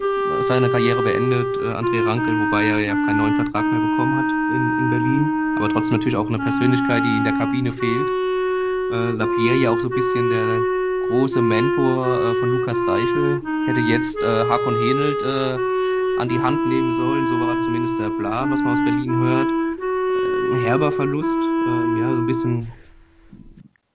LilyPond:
\new Staff \with { instrumentName = "clarinet" } { \time 4/4 \tempo 4 = 85 g'2~ g'8 f'8 dis'4 | d'4 dis'2.~ | dis'4 cis'2 fis'4~ | fis'4 f'4 fis'2 |
f'4 fis'4 f'4 dis'4 | gis'2 fis'4 e'4~ | e'2 d'4 e'4 | fis'2 e'2 | }